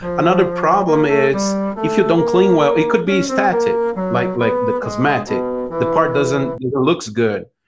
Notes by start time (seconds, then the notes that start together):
0.01 F3
0.86 A#3
1.07 A3
1.32 G3
1.75 A3
2.15 A#3
3.06 C#4
3.28 C4
3.50 A#3
3.95 F#3
4.38 B3
4.82 G#3
5.26 B2
5.69 E3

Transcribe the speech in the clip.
Another problem is if you don't clean well, it could be static, like like the cosmetic. The part doesn't looks good.